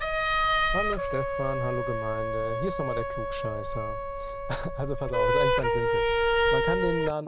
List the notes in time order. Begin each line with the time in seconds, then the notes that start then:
0.00 D#5
0.96 C#5
5.12 B4
5.62 A#4